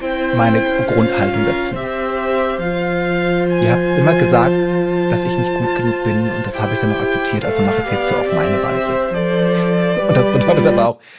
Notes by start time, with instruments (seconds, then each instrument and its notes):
0.00 cello C4, viola E4, violin C5 G5
0.67 cello C#4
0.86 viola F4, violin F5
1.31 violin A#4
1.70 cello C4, viola G4, violin C5 E5
2.58 cello F3, viola F4, violin F5
3.49 violin G#5
4.34 violin A5
5.66 cello F4
6.51 cello E4, viola G4, violin G5
7.40 cello A3, viola A4, violin F5
7.82 cello B3, viola G4, violin D5
8.24 cello C4, violin E5
8.71 violin C5
9.10 cello F3, viola A4, violin D5
9.97 cello G3, viola G4, violin B4
10.45 viola F4